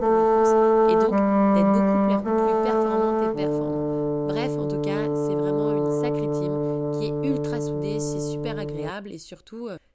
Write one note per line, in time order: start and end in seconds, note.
0.00 1.10 A3
1.10 2.21 G3
2.24 3.33 A3
3.33 8.88 D3